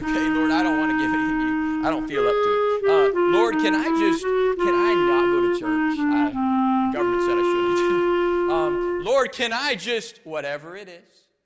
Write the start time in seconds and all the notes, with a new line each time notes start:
0.01 D#4
2.11 G#4
2.80 G4
3.12 F4
3.47 D#4
3.82 E4
4.20 F#4
4.56 F4
5.60 D#4
5.95 D4
6.30 C4
6.95 F4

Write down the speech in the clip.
Okay, Lord, I don't want to give anything to you. I don't feel up to it. Uh, Lord, can I just, can I not go to church? I, the government said I shouldn't. Um, Lord, can I just, whatever it is,